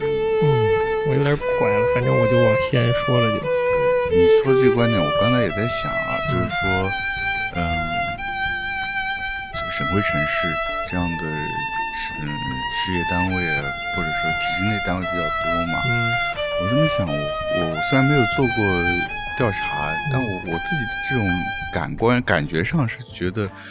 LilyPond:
\new Staff \with { instrumentName = "violin" } { \time 4/4 \tempo 4 = 88 a'2 b'4 c''4 | d''4 b'4 a'8 g'8 d''4 | e''4. f''8 g''4 f''4 | g''2 e''2 |
a''2 ais''4 a''8 g''8 | f''2 e''4 f''4 | d''4 dis''4 f''4 g''4 | gis''2 g''2 | }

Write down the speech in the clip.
嗯嗯，我有点拐了，反正我就往西安说了就。对你说这个观点，我刚才也在想啊，就是嗯说，嗯，这个省会城市这样的事嗯事业单位啊，或者说体制内单位比较多嘛，嗯我这么想，我我虽然没有做过调查，但我我自己的这种感官感觉上是觉得，